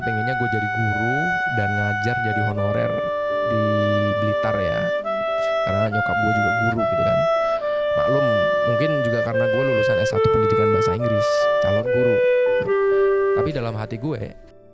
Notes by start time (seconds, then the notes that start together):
0.00 F#5
2.54 D5
5.03 E5
5.90 F5
6.75 E5
7.59 D5
9.30 C5
10.12 A4
10.99 D5
11.83 B4
12.65 G4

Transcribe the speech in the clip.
pengennya gue jadi guru dan ngajar jadi honorer di Blitar ya. Karena nyokap gue juga guru gitu kan maklum mungkin juga karena gue lulusan S1 pendidikan bahasa Inggris calon guru gitu. tapi dalam hati gue